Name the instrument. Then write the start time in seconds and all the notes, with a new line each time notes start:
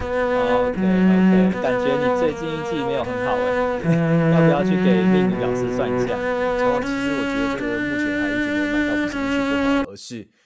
cello
0.00 B3
0.76 F#3
1.53 B3
2.29 A#3
3.04 B3
3.83 E3
4.57 F#3
5.32 B2
6.07 B3
6.82 C#4
7.59 D4
9.12 C#4